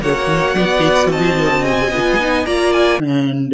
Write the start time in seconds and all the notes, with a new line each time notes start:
0.00 A#3 F#4 C#5 F#5
0.55 B3 D5
1.09 C4 D#5 A5
1.64 G#5
1.91 B3 F4
2.20 D#4
2.45 A#3 F4 D5 A#5
2.72 G#5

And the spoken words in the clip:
definitely it takes away your mobility, and